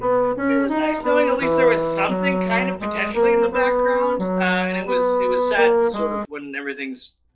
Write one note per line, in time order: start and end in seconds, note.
0.00 0.35 B3
0.36 0.68 C#4
0.68 1.02 D#4
1.02 1.37 B3
1.39 2.07 E3
2.07 2.77 F#3
2.80 3.14 G#3
3.14 3.49 A#3
3.51 4.18 B3
4.18 4.86 F#3
4.86 5.55 B3
5.56 5.90 A#3
5.92 6.25 G#3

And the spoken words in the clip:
it was nice knowing at least there was something kind of potentially in the background, uh, and it was it was sad sort of when everything's